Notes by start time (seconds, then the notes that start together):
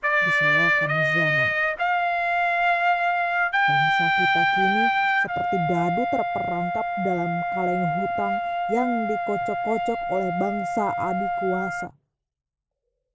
0.02 D5
0.87 D#5
1.78 F5
3.52 G5
5.27 F5